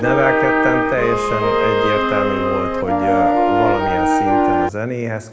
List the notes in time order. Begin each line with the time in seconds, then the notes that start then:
0.00 D#3 D#4 G4 D#5
0.95 G#3 G#4 C5
1.41 A#3
1.93 C4
2.83 A#3 D4 A#4 F5
3.33 F4
3.76 D#4 G5
4.24 D4 F4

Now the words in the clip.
nevelkedtem, teljesen egyértelmű volt, hogy valamilyen szinten a zenéhez